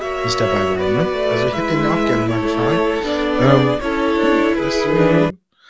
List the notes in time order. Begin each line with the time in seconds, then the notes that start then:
0.00 A#3 F#4 C#5 E5
0.77 B3 B4 D5
1.13 A3
1.51 G#3 E4 E5
2.26 A3 A4 C#5
3.02 B3 D4 D5
3.41 G#4
3.80 C#4 E4 A4 C#5
4.16 D4
4.55 E4 G#4 B4
4.92 E3 D4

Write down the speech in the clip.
nicht dabei waren. Ne? Also ich hätte den ja auch gerne mal gefahren. Ähm, hm, das äh,